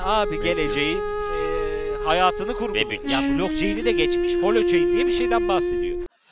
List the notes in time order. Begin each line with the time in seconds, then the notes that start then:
0.01 G#4
3.04 C#4
3.42 D#4
3.81 F4